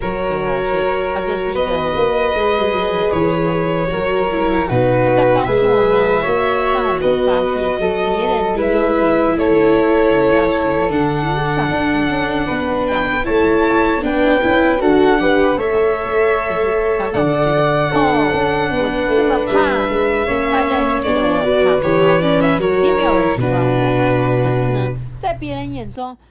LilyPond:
<<
  \new Staff \with { instrumentName = "violin" } { \time 4/4 \tempo 4 = 77 cis''2 dis''2 | cis''2 b'4 e''4~ | e''4 dis''2 e''4 | cis''2 fis''2~ |
fis''8 g''8 a''4 g''4 fis''4 | e''2 fis''2~ | fis''4 e''2 d''4 | cis''8 d''16 e''16 cis''4 b'2 | }
  \new Staff \with { instrumentName = "flute" } { \time 4/4 ais'2 b'2~ | b'4 ais'4 fis'4 b'4 | cis''4 b'4 a'4 b'4 | a'1 |
b'4 cis''4 b'4 a'8 b'8 | cis''2 d''4 a'4 | b'2 cis''4. b'8~ | b'4 ais'4 fis'2 | }
  \new Staff \with { instrumentName = "viola" } { \time 4/4 fis'2. gis'4~ | gis'4 fis'8 e'8 dis'4 gis'4 | fis'2. e'4~ | e'2 d'2~ |
d'4 e'4 d'8 e'8 fis'8 g'8 | a'2. d'4~ | d'2 cis'4 d'8 fis'8 | g'8 cis'8 fis'8 e'8 d'2 | }
  \new Staff \with { instrumentName = "tuba" } { \time 4/4 fis2 b8 ais8 gis8 fis8 | e4 fis4 b,4 gis4 | ais4 b4 fis4 gis4 | a2 d4 d'8 cis'8 |
b4 a4 b8 cis'8 d'4 | a2 d4 d'8 cis'8 | b8 a8 g8 gis8 ais4 b4 | e4 fis4 b,2 | }
>>